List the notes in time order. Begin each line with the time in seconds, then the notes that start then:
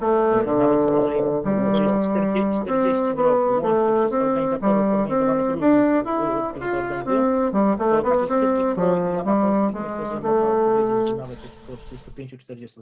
0.00 A3
0.44 D3
1.44 G3
2.66 C4
3.15 B3
3.61 A3
4.10 C4
4.61 G3
5.08 C4
5.60 D4
6.04 E4
6.60 F4
7.05 C4
7.52 G3
7.78 A3
8.03 B3
8.27 C4
8.76 F3
9.24 G3
9.72 G#3
10.22 A3